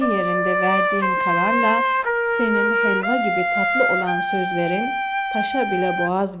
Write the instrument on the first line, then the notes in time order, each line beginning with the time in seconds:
trumpet
0.00 D5
1.01 C5
2.04 A#4
3.02 F5
4.06 G5